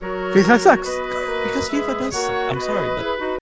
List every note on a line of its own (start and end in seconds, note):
0.00 0.84 F#3
0.00 1.70 F#4
0.00 0.83 A#4
0.00 0.84 C#5
0.83 1.25 B3
0.83 2.10 B4
0.83 1.68 D#5
1.25 1.68 A#3
1.68 2.12 G#3
1.68 2.12 G#4
1.68 2.10 E5
2.10 2.54 A#3
2.10 2.97 F#4
2.10 2.52 C#5
2.10 2.53 F#5
2.54 2.95 B3
2.54 3.39 B4
2.54 3.01 D#5
2.95 3.17 E4
2.95 3.18 G#4
2.95 3.39 B4
3.18 3.39 D#4
3.18 3.39 F#4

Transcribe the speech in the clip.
FIFA sucks. Because FIFA does suck. I'm sorry, but